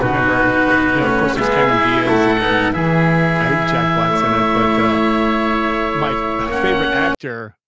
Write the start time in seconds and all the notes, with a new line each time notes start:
0.00 B2 D#4 F#4 B4
0.70 B3
0.99 A3 C#4
1.35 G#3 B3 G#4 E5
1.69 E4
2.06 A3 A4 F#5
2.38 B3 D#4
2.72 E3 E4 G#4 E5
4.08 A3 C#5
6.45 A#3 C#4 F#5